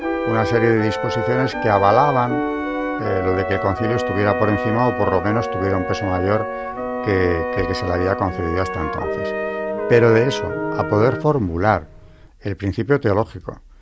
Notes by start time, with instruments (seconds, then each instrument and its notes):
0.00 tuba E4, trombone G4, horn B4, trumpet G5
0.76 tuba A3, trombone A4, horn C5, trumpet F#5
1.51 tuba B3, trombone D4, horn B4, trumpet G5
1.88 tuba C#4, trombone E4
2.25 tuba D4, trombone F#4, horn A4, trumpet F#5
2.62 horn B4
3.00 tuba A#3, horn C#5, trumpet E5
3.76 tuba B3, horn B4, trumpet D#5
5.23 tuba A#3, trumpet C#5, horn C#5
6.74 tuba B3, horn B4, trumpet D#5
8.25 tuba F#3, horn A#4, trumpet C#5
8.79 trombone F4
8.98 tuba G3, trombone D#4, trumpet D#5
9.73 tuba G#3, trumpet B4
10.16 horn G#4
10.49 tuba D#3, trumpet A#4
10.86 horn G4